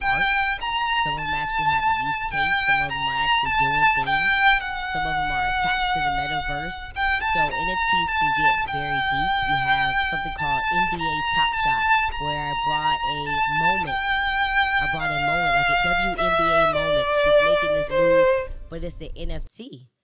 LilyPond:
\new Staff \with { instrumentName = "violin" } { \time 4/4 \tempo 4 = 104 g''4 ais''4 a''2 | g''4 ais''4 a''4 g''4 | fis''1 | g''8 a''8 ais''4 a''4 g''4~ |
g''2 a''4 ais''4 | a''4 ais''2 a''4 | g''2 f''2 | e''4 d''2 c''4 | }